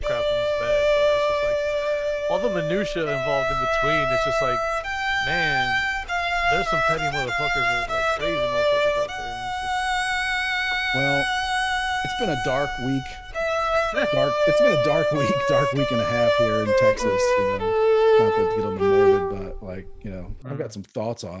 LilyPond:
\new Staff \with { instrumentName = "violin" } { \time 4/4 \tempo 4 = 99 d''1~ | d''4 e''2. | g''2 f''4 e''8 f''16 g''16 | f''4 e''8 d''4. fis''4~ |
fis''1~ | fis''2 e''4 d''4~ | d''4 cis''4 d''4. c''8 | b'4 a'2 g'4 | }